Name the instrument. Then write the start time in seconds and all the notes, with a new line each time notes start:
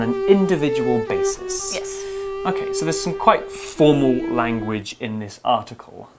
viola
0.00 G4
0.56 A4
1.06 G4
1.37 F#4
1.59 G4
3.76 E4